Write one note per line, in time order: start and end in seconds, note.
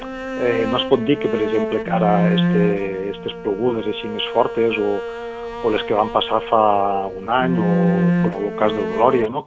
0.00 0.92 C4
0.93 1.85 A3
1.85 2.77 F3
2.77 7.38 A#3
7.40 8.32 F3
8.32 9.25 A3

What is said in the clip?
eh, no es pot dir que, per exemple, que ara este, estes plogudes així més fortes o, o les que van passar fa un any, o bueno, el cas del Glòria, no?